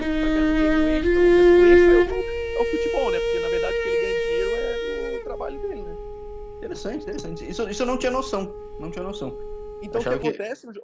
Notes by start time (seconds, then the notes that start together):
0.00 D#4
1.03 F4
2.09 A#4
5.22 G#4